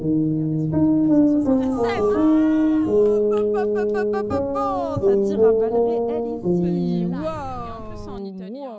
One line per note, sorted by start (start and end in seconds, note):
0.00 0.71 D#3
0.72 1.08 D#4
1.08 1.44 D4
1.45 1.77 C4
1.77 1.95 A#3
1.96 2.14 G#3
2.14 2.85 D#4
2.86 4.29 G#3
4.30 5.01 C#4
5.01 5.36 G3
5.36 5.70 A3
5.70 6.42 A#3
6.43 7.15 F3